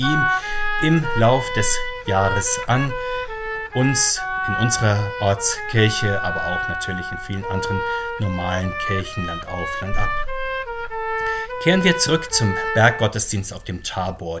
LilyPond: \new Staff \with { instrumentName = "oboe" } { \time 4/4 \tempo 4 = 146 fis'4 gis'4. ais'8 b'4~ | b'4 ais'4 b'8 cis''8 b'4 | a'4 gis'4 fis'2 | b'4 ais'8 gis'8 fis'2~ |
fis'2 ais'2 | c''4 d''4 dis''4 cis''4 | d''4 c''4 ais'8 a'4. | b'2 a'2 | }